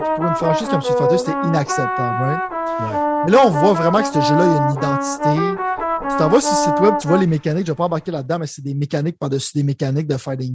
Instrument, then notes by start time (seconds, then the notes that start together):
trombone
0.00 D#4
0.20 E4
0.42 D#4
0.63 C#4
0.82 B3
1.24 C#4
1.68 F#4
2.50 E4
2.91 D4
3.30 C#4
3.53 D4
3.73 E4
3.95 C#4
4.12 D4
4.79 C#4
5.19 D4
5.36 G4
5.57 F#4
5.80 E4
6.02 C#4
6.42 D4
7.04 C#4